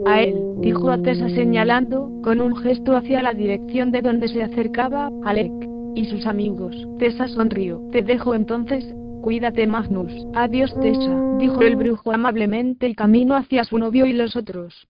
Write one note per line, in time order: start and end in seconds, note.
0.00 0.57 G3
0.58 1.70 F3
1.70 10.74 A#3
10.74 11.87 C4